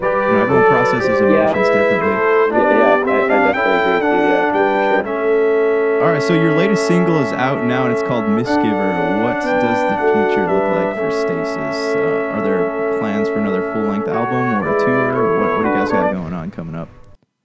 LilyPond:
<<
  \new Staff \with { instrumentName = "trumpet" } { \time 4/4 \tempo 4 = 119 d''2. e''4 | c''4 d''4 e''8 f''8 g''4 | fis''4 g''4 e''2~ | e''1~ |
e''8. fis''2 g''4 fis''16~ | fis''8. e''2.~ e''16~ | e''1 | cis''4 d''4 cis''4 b'8 cis''16 d''16 | }
  \new Staff \with { instrumentName = "horn" } { \time 4/4 b'4 a'8 b'8 c''4 b'4 | a'4 g'2 a'4~ | a'4 b'4 a'2~ | a'1~ |
a'2~ a'8. b'4 fis'16~ | fis'8. b'4 a'2~ a'16~ | a'1~ | a'4 b'4 a'2 | }
  \new Staff \with { instrumentName = "trombone" } { \time 4/4 g'4 a'4 g'4 e'4~ | e'4 d'4 c'8 d'8 e'4 | d'2 cis'2~ | cis'1~ |
cis'8. d'2.~ d'16~ | d'4.~ d'16 cis'2~ cis'16~ | cis'1 | fis'4 e'2 fis'8 d'8 | }
  \new Staff \with { instrumentName = "tuba" } { \time 4/4 g4 fis4 g4 gis4 | a4 b4 c'4 cis'4 | d'4 g4 a2~ | a1~ |
a8. d'4 cis'4 b4 a16~ | a8. g4 a2~ a16~ | a1~ | a4 gis4 a8 b8 d'8 b8 | }
>>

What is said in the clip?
you know, everyone processes Yeah. emotions differently. Yeah, yeah, I, I definitely agree with you. Yeah, for sure. All right, so your latest single is out now, and it's called Misgiver. What does the future look like for Stasis? Uh, are there plans for another full length album or a tour? Or what What do you guys got going on coming up?